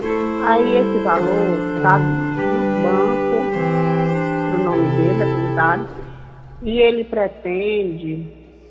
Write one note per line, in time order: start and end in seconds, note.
0.00 0.58 A3
0.00 1.17 E4
0.00 2.34 A4
0.00 2.35 C5
0.58 1.17 G3
1.17 1.78 F3
1.17 3.52 D4
1.78 2.37 D3
2.34 3.54 G3
2.34 5.87 G4
2.34 3.51 B4
3.51 4.70 E3
3.51 4.11 C4
3.51 4.69 C5
4.11 4.69 D4
4.69 5.88 C3
4.69 5.86 E4
4.69 5.88 A4